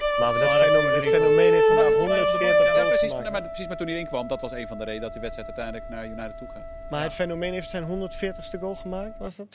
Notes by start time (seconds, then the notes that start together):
0.00 D5
1.04 A4
2.06 D5
3.08 E5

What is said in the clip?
Maar dat fenomeen, het fenomeen heeft vandaag Vandaag van mij op de bank, 140 ja. Precies, gemaakt. nou, maar, precies. Maar toen hij erin kwam, dat was een van de redenen dat die wedstrijd uiteindelijk naar United toe gaat. Maar het fenomeen heeft zijn 140ste goal gemaakt, was dat?